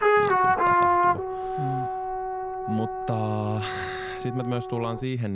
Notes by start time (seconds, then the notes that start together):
0.01 G#4
0.29 F#4
0.58 F4
1.17 F#4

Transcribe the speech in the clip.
niin kuin tapahtuu. Mm. Mutta sitten me myös tullaan siihen,